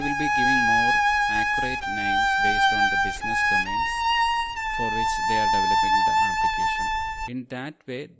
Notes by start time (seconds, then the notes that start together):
0.00 G#5
1.81 G5
3.21 G#5
3.65 A#5
4.56 A5